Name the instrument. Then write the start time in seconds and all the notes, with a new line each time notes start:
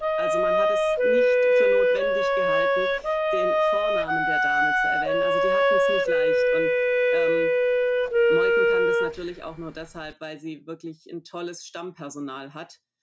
clarinet
0.00 D#5
0.97 B4
1.98 C#5
3.03 D#5
4.06 F#5
5.05 C#5
6.05 B4
8.10 A#4